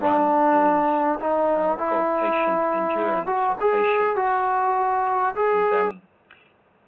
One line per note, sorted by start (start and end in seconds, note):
0.00 1.19 D4
1.20 1.78 D#4
1.78 3.26 E4
3.26 3.56 F#4
3.60 4.16 G#4
4.16 5.34 F#4
5.35 5.91 G#4